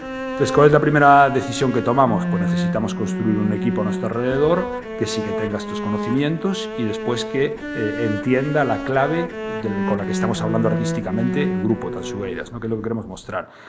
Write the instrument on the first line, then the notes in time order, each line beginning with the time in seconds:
cello
0.00 C4
0.70 C#4
2.05 F3
2.77 F#3
4.13 B3
4.83 A3
5.50 G#3
6.18 A3
7.61 D4
8.24 C#4
8.95 B3
9.31 A3
9.64 G3
9.99 F#3
10.34 E3
11.02 F#3
11.72 B2